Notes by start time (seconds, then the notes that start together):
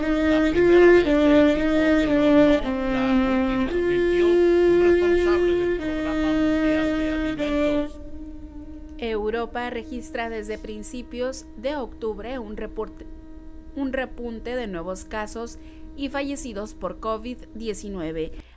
0.00 D#4
0.54 F4
1.05 D4
1.56 D#4
2.07 D4
2.63 C4
3.69 F4
5.79 D#4
7.37 D4
7.87 D#4